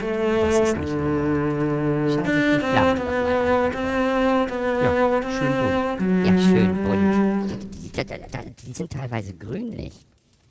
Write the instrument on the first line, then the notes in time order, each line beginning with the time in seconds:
cello
0.00 A3
0.76 D3
2.25 D4
2.61 C4
2.97 B3
3.73 C4
4.49 B3
5.22 C4
5.99 F#3
6.74 G3